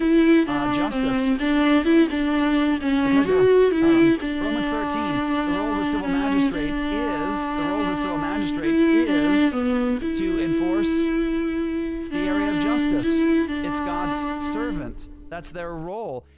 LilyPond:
\new Staff \with { instrumentName = "viola" } { \time 4/4 \tempo 4 = 129 e'4 d'4 c'4 d'4 | e'8 d'4. cis'4 fis'4 | e'4 d'2.~ | d'4 cis'4 d'2~ |
d'2~ d'8 e'4 d'8~ | d'8 b4 e'2~ e'8~ | e'2 d'2 | e'4 d'2. | }